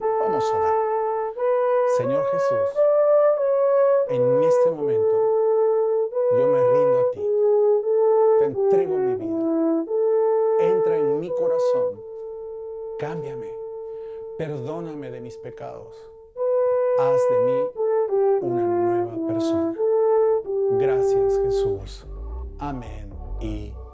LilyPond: \new Staff \with { instrumentName = "horn" } { \time 4/4 \tempo 4 = 88 a'2 b'4 cis''4 | d''4 cis''4 b'4 a'4~ | a'4 b'4. gis'4 a'8~ | a'8 g'8 fis'8 e'4 a'4.~ |
a'8 b'4 a'2~ a'8~ | a'1 | b'2 a'8 g'8 f'4 | e'4 a'4 g'2 | }